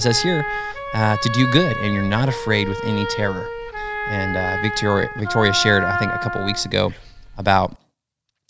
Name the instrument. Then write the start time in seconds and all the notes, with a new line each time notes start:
oboe
0.00 G#4
0.74 C#5
2.25 A#4
3.72 G#4
5.23 F4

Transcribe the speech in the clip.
says here uh, to do good, and you're not afraid with any terror. And Victoria Victoria shared I think a couple weeks ago about